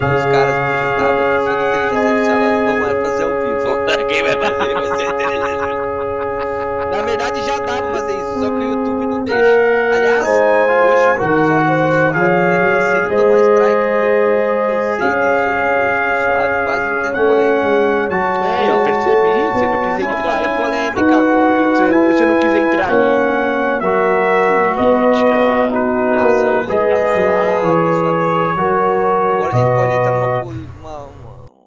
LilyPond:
<<
  \new Staff \with { instrumentName = "trumpet" } { \time 4/4 \tempo 4 = 63 f''4. fis''8 gis''4 f''4~ | f''1~ | f''4.~ f''16 fis''4 gis''4 fis''16~ | fis''8. f''4 dis''2 f''16~ |
f''2 fis''4 a''4~ | a''4 gis''4 fis''4 gis''4 | fis''4 e''4 dis''4 b'4 | dis''4 cis''2 dis''4 | }
  \new Staff \with { instrumentName = "horn" } { \time 4/4 cis''2 dis''4 cis''4~ | cis''1~ | cis''2~ cis''8. c''4 ais'16~ | ais'16 c''8 cis''4 c''2 cis''16~ |
cis''1~ | cis''2 b'2 | cis''4 ais'4 b'4 fis'4 | b'2 ais'4 b'4 | }
  \new Staff \with { instrumentName = "trombone" } { \time 4/4 gis'1~ | gis'1~ | gis'4.~ gis'16 ais'4 dis'8 f'8 fis'16~ | fis'8. gis'2.~ gis'16~ |
gis'2 cis'4 fis'4~ | fis'4 e'4 fis'4 e'4 | cis'4 fis'2 dis'4 | gis'2 fis'2 | }
  \new Staff \with { instrumentName = "tuba" } { \time 4/4 cis4 cis'4 c'4 cis'4~ | cis'1~ | cis'8. c'4 ais4 gis4 dis16~ | dis8. f8 fis8 gis2 cis'16~ |
cis'2 a8 gis8 fis8 gis8 | a8 b8 cis'4 dis'4 e'4 | ais4 fis4 b4. ais8 | gis8 fis8 e4 fis4 b,4 | }
>>